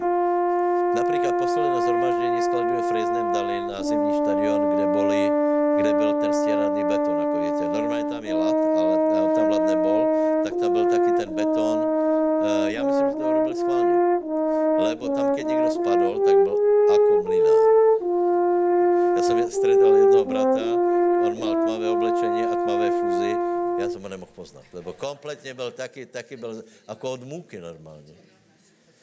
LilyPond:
\new Staff \with { instrumentName = "horn" } { \time 4/4 \tempo 4 = 80 f'1~ | f'4 d'2.~ | d'2. dis'4~ | dis'2 f'4 dis'4~ |
dis'4 cis'8 dis'8 f'4 dis'4 | cis'8 dis'8 f'8 g'8 gis'4 a'4 | f'2 g'4 c'8 f'8~ | f'8 e'8 f'2. | }